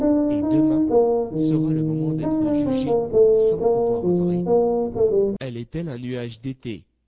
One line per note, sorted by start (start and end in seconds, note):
0.00 0.42 D4
0.42 0.87 D#4
0.90 1.31 A#3
1.31 2.21 D#3
2.22 2.44 D#4
2.45 2.65 D4
2.65 2.87 C4
2.87 3.09 A#3
3.12 3.57 A3
3.60 4.02 A#3
4.02 4.46 F3
4.46 4.90 A#3
4.95 5.11 A3
5.11 5.33 G3